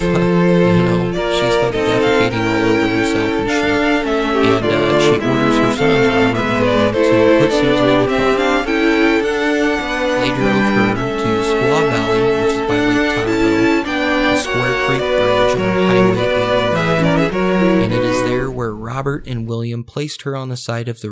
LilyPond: <<
  \new Staff \with { instrumentName = "violin" } { \time 4/4 \tempo 4 = 104 c''2 d''4 dis''8 f''8 | g''2 f''4 e''4 | d''4 e''4 f''4 e''8 d''8 | c''4 d''4 e''8 f''8 g''4 |
fis''2 g''4 e''4~ | e''2 fis''4 a''4 | g''4 fis''4 d''4 cis''4 | d''4 e''8 d''16 e''16 cis''4 b'4 | }
  \new Staff \with { instrumentName = "violin" } { \time 4/4 a'2 ais'4 a'4 | ais'4 a'2~ a'8 g'8 | f'4 e'4 a'4 b'4 | a'4. g'4. a'4~ |
a'4 b'2 a'4~ | a'1 | d''4 cis''4 b'4 ais'4 | b'4. ais'16 gis'16 ais'4 fis'4 | }
  \new Staff \with { instrumentName = "viola" } { \time 4/4 f'2. dis'4 | e'2 d'4 cis'4 | a4 b4 c'4 b4 | e'4 d'4 c'8 d'8 e'4 |
d'2. cis'4~ | cis'2 d'4 e'4 | d'4 fis'2.~ | fis'4 gis'8 cis'8 fis'8 e'8 dis'4 | }
  \new Staff \with { instrumentName = "cello" } { \time 4/4 f2 ais4 c'4 | cis'2 d'4 a4 | d4 gis4 a4 gis4 | a4 b4 c'4 cis'4 |
d'4 b4 g4 a4~ | a2 d'4 cis'4 | b4 ais4 b4 fis4 | b4 e4 fis4 b,4 | }
>>